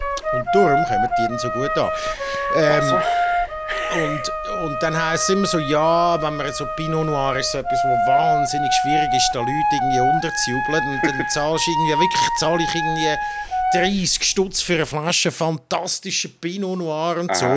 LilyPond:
\new Staff \with { instrumentName = "flute" } { \time 4/4 \tempo 4 = 138 cis''8 dis''8 f''4 fis''8 f''8 dis''4~ | dis''4 cis''4 dis''4 f''4 | dis''1~ | dis''1~ |
dis''4. f''2 fis''8~ | fis''4. gis''4 fis''4 gis''8~ | gis''2~ gis''8 ais''4.~ | ais''8 gis''2~ gis''8 fis''4 | }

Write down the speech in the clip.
Und darum kommen die dann so gut an. Ähm, so. Und, und dann heisst es immer so, ja, wenn man so Pinot Noir ist so etwas, wo wahnsinnig schwierig ist, da Leute irgendwie unterzujubeln. Und dann zahlst du irgendwie, wirklich zahle ich irgendwie 30 Stutz für eine Flasche fantastischen Pinot Noir und Aha.